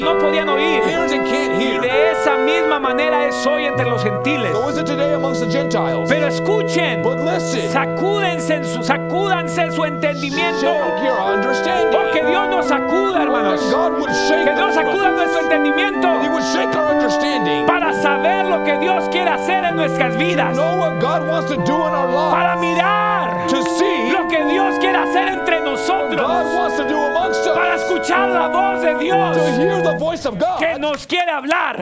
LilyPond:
<<
  \new Staff \with { instrumentName = "trumpet" } { \time 4/4 \tempo 4 = 64 e''2 fis''4 dis''4~ | dis''8 e''2.~ e''8~ | e''2. a''4 | g''4 fis''8 e''8 d''4 g''4~ |
g''4 a''2 g''4~ | g''2. a''4~ | a''2 gis''4 fis''4 | gis''4 fis''2 gis''4 | }
  \new Staff \with { instrumentName = "horn" } { \time 4/4 b'8 a'8 g'4 c''4 b'4~ | b'1~ | b'2. a'8 b'16 c''16 | b'2 a'4 g'8 a'8 |
b'4 e''4 d''8 a'8 b'4~ | b'4 c''2.~ | c''2 b'4 a'4 | gis'4 cis''4 b'2 | }
  \new Staff \with { instrumentName = "trombone" } { \time 4/4 g'8 fis'8 e'4 a'4 fis'4~ | fis'4 gis'2.~ | gis'2. cis'8 dis'8 | e'4 d'8 e'8 fis'8 e'8 d'4 |
g'2 fis'4 d'4~ | d'4 g'2 f'4~ | f'2. e'4~ | e'2 dis'4 b4 | }
  \new Staff \with { instrumentName = "tuba" } { \time 4/4 g4 c'4 a4 b4 | b,4 e2.~ | e2. fis4 | g8 a8 b8 c'8 d'8 c'8 b4 |
e'8 d'8 c'4 d'4 g4~ | g4 e2 f4~ | f4 e'4 d'4 cis'4 | b4 a4 b4 e4 | }
>>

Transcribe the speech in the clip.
no podían oír. Ears and can't Y hear. de esa misma manera es hoy entre los gentiles. So is it today amongst the Gentiles. Pero escuchen, But listen, sacúdense en su, sacúdanse su entendimiento. shake your understanding. Oh, que Dios nos sacuda, Oh, hermanos. God would shake Que Dios sacuda nuestro entendimiento That He would shake our understanding. para saber lo que Dios quiere hacer en nuestras vidas. Know what God wants to do in our Para lives. mirar To see lo que Dios quiere hacer entre nosotros. God wants to do amongst Para escuchar la voz de To Dios hear the voice of God que nos quiere hablar.